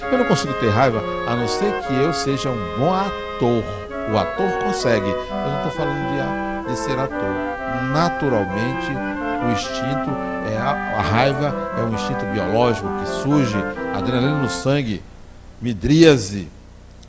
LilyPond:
<<
  \new Staff \with { instrumentName = "flute" } { \time 4/4 \tempo 4 = 131 f''4 dis''4 cis''4 fis''4 | f''4 dis''2.~ | dis''8 e''4 fis''4 dis''4 e''8~ | e''8 g''2 c''4 d''8 |
e''16 f''16 e''8 c''8 g''2~ g''8 | f''4 e''4 d''2~ | d''4 c''4 b'4 a'4 | g'4 c''4 ais'4 a'4 | }
  \new Staff \with { instrumentName = "oboe" } { \time 4/4 cis''4 c''4 cis''4. c''8 | cis''4 c''2.~ | c''8 cis''2 b'4.~ | b'2~ b'8 a'4 g'8~ |
g'2~ g'8 c''4 b'8 | c''8 d''8 g'4 a'4 g'4~ | g'8 fis'8 e'4 d'8 g'4 fis'8 | d'4 e'8 f'8 g'8 e'8 f'4 | }
  \new Staff \with { instrumentName = "clarinet" } { \time 4/4 gis'2. fis'4 | gis'1~ | gis'4. fis'2 b8~ | b8 e'2. d'8~ |
d'8 c'4. d'8 e'4 d'8~ | d'4 c'2 b4 | a4 g8 a8 b8. c'16 d'8 a8 | b8 a8 g4 c'2 | }
  \new Staff \with { instrumentName = "bassoon" } { \time 4/4 cis'4 gis4 f4 dis4 | cis4 gis2.~ | gis8 cis'8 b8 ais4 b4 g8 | fis8 e8 fis8 g4 a4 b8~ |
b8 c'2 e8 f8 g8 | a8 b8 c'4 fis4 g4 | d4 e8 fis8 g4 d4 | g8 f8 e8 d8 e8 c8 f4 | }
>>